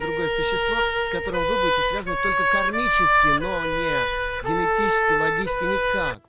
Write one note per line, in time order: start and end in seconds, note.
0.00 1.32 A#4
1.32 2.01 B4
2.06 2.72 C#5
2.72 3.40 D5
3.40 4.43 B4
4.43 5.45 A4
5.45 6.13 B4